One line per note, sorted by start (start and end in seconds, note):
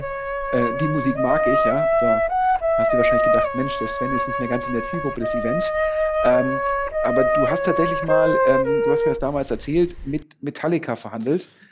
0.00 1.15 C#5
1.15 1.70 D#5
1.70 2.28 E5
2.28 2.57 F#5
2.60 2.88 E5
2.88 3.44 D#5
3.44 5.17 C#5
5.20 6.31 D#5
6.31 6.89 C#5
6.91 7.47 D#5
7.47 8.05 C#5
8.07 8.64 C5
8.64 9.22 A#4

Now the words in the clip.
äh, die Musik mag ich, ja. Da hast du wahrscheinlich gedacht, Mensch, der Sven ist nicht mehr ganz in der Zielgruppe des Events. Ähm, aber du hast tatsächlich mal, ähm, du hast mir das damals erzählt, mit Metallica verhandelt.